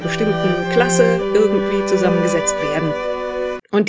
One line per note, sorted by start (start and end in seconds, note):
0.00 0.58 E3
0.00 3.01 G4
0.00 0.62 D5
0.00 1.18 G5
0.58 1.19 F3
0.58 1.20 C5
1.18 2.39 G3
1.18 3.60 B4
1.18 3.58 D5
2.39 3.59 B3
3.01 3.60 F#4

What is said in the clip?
bestimmten Klasse irgendwie zusammengesetzt werden und